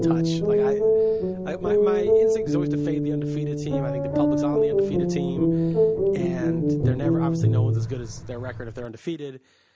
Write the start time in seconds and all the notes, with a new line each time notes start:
0.00 E3
0.41 G#3
0.79 A3
1.20 F#3
1.64 G#3
2.05 A3
2.45 D3
3.70 C#4
4.12 D4
4.52 A3
4.71 G3
4.93 F3
5.37 E3
5.74 A3
5.97 G3
6.18 F3
6.39 E3
6.59 D3
6.82 B2
7.01 E3
7.41 A2